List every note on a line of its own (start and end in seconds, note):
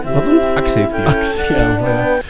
0.00 0.90 C4
0.00 1.32 E4
0.00 0.91 E5
0.06 0.90 G4
0.90 1.35 C#4
0.90 1.79 A4
0.90 1.36 G5
1.35 2.21 D4
1.35 1.80 D4
1.35 1.80 F#5
1.80 2.21 B3
1.80 2.21 B4
1.80 2.21 G5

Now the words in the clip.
Wat dan? Axe heeft ja. maar ja.